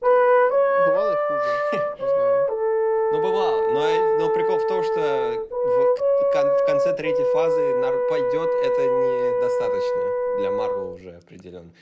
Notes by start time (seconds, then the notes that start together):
0.01 B4
0.50 C#5
0.96 D5
1.99 C#5
2.48 A4
5.50 B4
5.98 C#5
7.02 B4